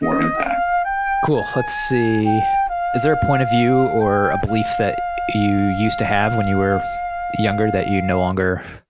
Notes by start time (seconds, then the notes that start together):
0.01 D#5
0.46 F5
0.84 G5
1.34 G#5
2.24 G5
2.68 F5
3.99 G5
4.47 F5